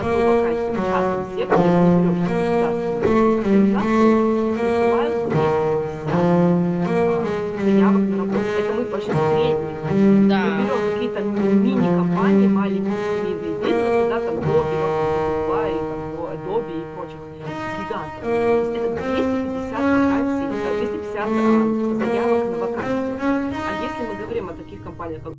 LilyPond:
\new Staff \with { instrumentName = "double bass" } { \time 4/4 \tempo 4 = 79 ais4 fis4 f4 ais4 | a8 g8 a4 ais4 dis4 | f4 ais8 gis8 g4 gis4 | dis4 g4 gis4 g8 f8 |
g4 gis4 ais4 dis4~ | dis2. dis'4 | ais4 c'4 cis'4 gis4 | a4 ais4 c'8 cis'8 dis'4 | }